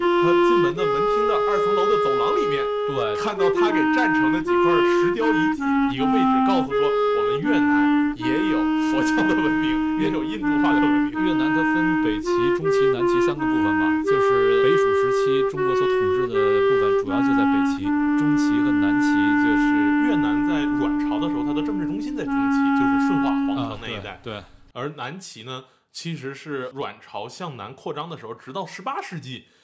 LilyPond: \new Staff \with { instrumentName = "clarinet" } { \time 4/4 \tempo 4 = 81 f'4 gis'2.~ | gis'8 g'16 f'16 dis'4 f'4 dis'8 cis'8 | c'4 gis'4 d'4 dis'4~ | dis'2 d'4 dis'4~ |
dis'8 f'8 g'8 f'8 dis'4 g'4~ | g'4 fis'4 g'4 cis'4 | d'1~ | d'2 cis'2 | }